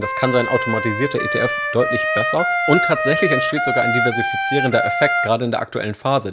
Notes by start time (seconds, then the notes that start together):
0.01 C5
1.16 D5
1.78 D#5
2.38 F5
2.94 D#5
3.55 F5
4.11 G5
4.71 F5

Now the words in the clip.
Das kann so ein automatisierter ETF deutlich besser. Und tatsächlich entsteht sogar ein diversifizierender Effekt, gerade in der aktuellen Phase.